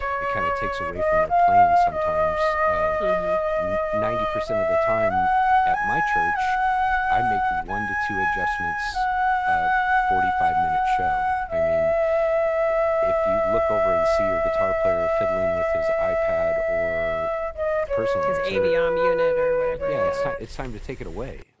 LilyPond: \new Staff \with { instrumentName = "flute" } { \time 4/4 \tempo 4 = 94 cis''4. dis''8 f''4 dis''4~ | dis''2. e''4 | fis''4 gis''4 fis''2 | gis''2 fis''2~ |
fis''2 e''2~ | e''1~ | e''2.~ e''8 dis''8 | cis''4 b'2 cis''4 | }